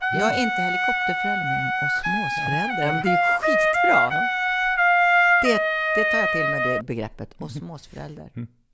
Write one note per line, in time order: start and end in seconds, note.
0.00 2.03 F#5
2.03 2.69 G#5
2.69 3.03 F#5
3.05 3.39 F5
3.41 3.73 D#5
3.73 4.08 F5
4.10 4.77 F#5
4.77 5.44 F5
5.44 6.81 D#5